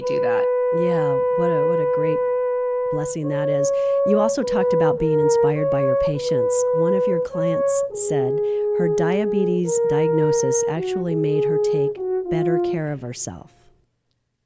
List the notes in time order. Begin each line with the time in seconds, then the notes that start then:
0.00 B4
3.22 C#5
4.40 B4
4.97 A#4
5.54 C#5
6.13 B4
7.30 C#5
7.90 G#4
9.64 A#4
10.76 F#4
11.07 G#4
11.96 F#4
12.24 F4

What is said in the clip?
do that. Yeah, what a what a great blessing that is. You also talked about being inspired by your patients. One of your clients said her diabetes diagnosis actually made her take better care of herself.